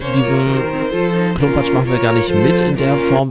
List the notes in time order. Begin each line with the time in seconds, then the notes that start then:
0.00 A#3 C#4 C5 C#5
0.21 F4 A#4
0.45 D#3 F#4 C5
0.70 C4
0.90 F3 F4 A4
1.12 D#4
1.38 A#2 C#4 F4 A#4
1.83 A#3 F4 A#4 C#5
2.27 F3 A4 C5
2.75 A#2 C#4 F4 A#4